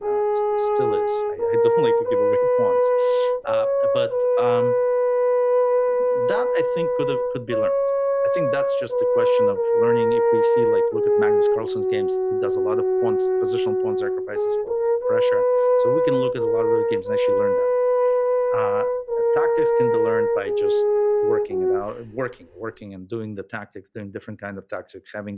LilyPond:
\new Staff \with { instrumentName = "horn" } { \time 4/4 \tempo 4 = 88 gis'2 ais'4 b'4~ | b'4 cis''4 b'2~ | b'2. cis''4~ | cis''4 b'4 ais'2 |
gis'4 fis'2.~ | fis'4 gis'8 ais'8 b'2 | ais'4 b'2. | ais'2 gis'4. fis'8 | }